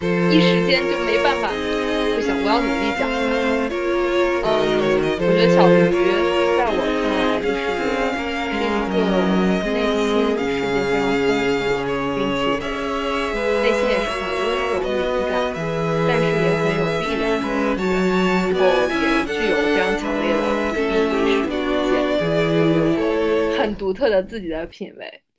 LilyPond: <<
  \new Staff \with { instrumentName = "violin" } { \time 4/4 \tempo 4 = 81 c''4 cis''4 dis''4 f''4~ | f''4 cis''4 dis''8 cis''16 dis''16 c''4 | cis''4 dis''4 f''2 | dis''2 f''2 |
cis''4 e''2. | dis''4 e''2. | a''4 gis''4 fis''4 e''4~ | e''4 d''2 cis''4 | }
  \new Staff \with { instrumentName = "violin" } { \time 4/4 a'4 ais'4 gis'4. ais'8 | c''4 ais'2 a'4 | ais'4 gis'2 ais'4~ | ais'4 gis'2.~ |
gis'4 cis''4 b'4 cis''4 | b'2. a'8 b'8 | cis''4 d''8 e''8 a'4 b'4 | a'8 g'8 fis'4 gis'4 a'4 | }
  \new Staff \with { instrumentName = "viola" } { \time 4/4 f'2 dis'4 cis'4 | c'4 f'4 fis'4 f'4~ | f'4 dis'4 cis'2~ | cis'4 c'4 cis'2~ |
cis'4 gis'2 fis'4~ | fis'4 gis'2 cis'4 | fis'4. e'8 d'2 | cis'4 d'4 e'2 | }
  \new Staff \with { instrumentName = "cello" } { \time 4/4 f4 ais4 c'4 cis'4 | a4 ais4 dis4 f4 | ais4 c'4 cis'8 c'8 ais8 gis8 | fis4 gis4 cis2~ |
cis4 cis'4 gis4 ais4 | b4 e2 a8 gis8 | fis4 b8 cis'8 d'4 gis4 | a4 b4 e4 a4 | }
>>